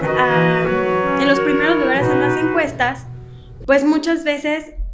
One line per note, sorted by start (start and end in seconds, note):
0.00 0.32 D#3
0.00 1.02 F#4
0.00 1.30 B4
0.00 0.65 D#5
0.32 0.65 E3
0.65 1.98 F#3
0.65 1.95 C#5
1.02 1.32 C#4
1.32 1.63 F#4
1.32 1.98 A#4
1.63 1.96 E4
1.98 2.64 B2
1.98 2.64 D#4
1.98 2.64 F#4
1.98 2.65 B4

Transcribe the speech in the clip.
en los primeros lugares en las encuestas, pues muchas veces